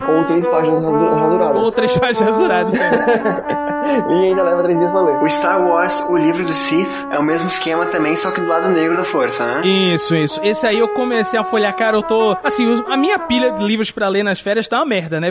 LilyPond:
\new Staff \with { instrumentName = "trombone" } { \time 4/4 \tempo 4 = 140 cis'4 b4 a2 | b4 a4. d'4 cis'8 | d'2 cis'4 d'4~ | d'2. cis'4~ |
cis'4 fis'4 gis'2~ | gis'1 | dis'4 gis'4 fis'2 | e'8 fis'8 gis'4 fis'8. e'16 dis'4 | }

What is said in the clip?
Ou três páginas rasuradas. Ou três páginas rasuradas, né? e ainda leva três dias pra ler. O Star Wars, o livro do Sith, é o mesmo esquema também, só que do lado negro da força, né? Isso, isso. Esse aí eu comecei a folhear, cara, eu tô... Assim, a minha pilha de livros para ler nas férias tá uma merda, né?